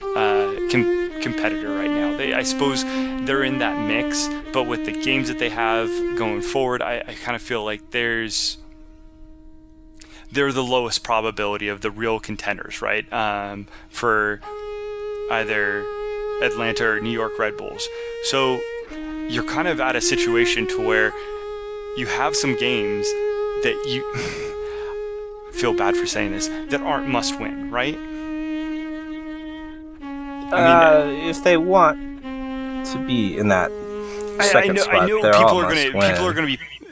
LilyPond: \new Staff \with { instrumentName = "viola" } { \time 4/4 \tempo 4 = 54 g'8 f'8 dis'8 d'8 c'4 d'4 | dis'4 f'4 dis'2~ | dis'1~ | dis'4 gis'2. |
ais'4 dis'4 f'8 fis'8 gis'4~ | gis'2. f'8 dis'8 | cis'4 dis'2 cis'4~ | cis'4 c'4 gis2 | }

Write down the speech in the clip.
uh, com- competitor right now. They, I suppose, they're in that mix, but with the games that they have going forward, I, I kind of feel like there's they're the lowest probability of the real contenders, right? Um, for either Atlanta or New York Red Bulls. So you're kind of at a situation to where you have some games that you feel bad for saying this that aren't must win, right? I mean, uh, if they want to be in that second I, I know, spot, I know people are going to people are going to be